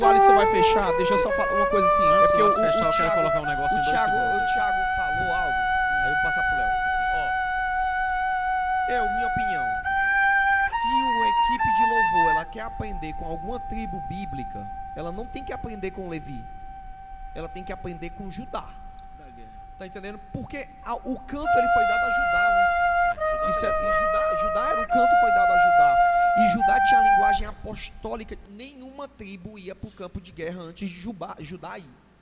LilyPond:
\new Staff \with { instrumentName = "flute" } { \time 4/4 \tempo 4 = 70 g'8 a'8 b'8 cis''8 d''4 e''4 | fis''1~ | fis''2.~ fis''8 g''8~ | g''8 ais''4 a''4 g''4.~ |
g''1~ | g''1~ | g''4 f''2 dis''4~ | dis''4 f''2 g''4 | }